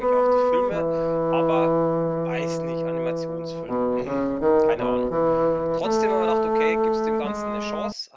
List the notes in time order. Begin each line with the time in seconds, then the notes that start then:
0.00 B3
0.70 E3
3.66 B2
4.04 C#3
4.40 D#3
4.76 B2
5.10 E3
5.83 A3
7.23 G#3